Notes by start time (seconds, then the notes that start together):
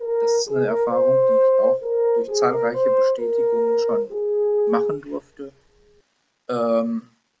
0.00 A#4
0.47 G#4
0.67 A#4
0.89 C5
1.81 A#4
2.28 G#4
2.50 A#4
2.73 C5
3.18 A#4
4.10 G#4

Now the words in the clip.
das ist eine Erfahrung, die ich auch durch zahlreiche Bestätigungen schon machen durfte. Ähm,